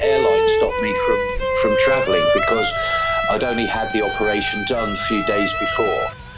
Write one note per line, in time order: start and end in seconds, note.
0.01 0.68 A4
0.68 1.36 B4
1.39 2.05 C5
2.05 2.37 D5
2.37 2.54 E5
2.54 2.70 F5
2.70 3.38 E5
3.40 4.75 G5
4.75 6.12 E5